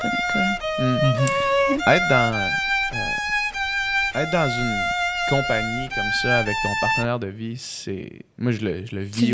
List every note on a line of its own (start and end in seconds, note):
0.00 0.59 F5
0.60 1.17 D#5
1.17 1.76 C#5
1.78 2.32 F5
2.32 2.90 G5
2.92 3.51 G#5
3.53 4.12 G5
4.13 5.89 F5
5.90 6.45 G5
6.45 7.04 A5